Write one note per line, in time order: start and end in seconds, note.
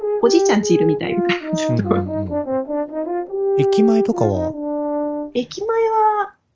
0.00 0.20 G#4
0.20 0.59 G4
0.59 1.00 G#4
1.01 1.40 F4
1.40 1.81 D#4
1.84 2.05 F4
2.05 2.26 D#4
2.29 2.45 D4
2.45 2.65 C4
2.67 2.88 D4
2.88 3.05 D#4
3.05 3.26 F4
3.29 4.11 G4
4.12 4.32 F4
4.32 4.52 D#4
4.52 5.34 D4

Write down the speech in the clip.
おじいちゃんちいるみたいみたいうんな。うんうん。駅前とかは、駅前は